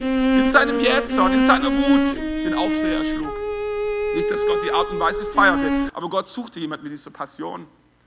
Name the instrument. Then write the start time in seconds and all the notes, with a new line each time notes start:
viola
0.00 C4
0.54 A#3
1.09 C4
1.60 C#4
2.15 D#4
3.23 G#4
5.34 C#4